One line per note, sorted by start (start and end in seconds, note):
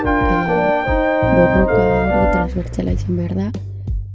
0.00 0.43 D4
0.00 0.45 F4
0.00 0.41 A#4
0.00 1.67 G5
0.46 0.86 A#3
0.46 0.86 D4
0.46 0.83 D5
0.83 2.07 D#4
0.83 1.25 D#4
0.83 2.04 C5
1.25 1.66 C4
1.67 2.09 A3
1.67 2.48 F5
2.04 2.50 B3
2.04 2.48 D4
2.04 2.45 D5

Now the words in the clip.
e, borroka hori transbertsala izan behar da,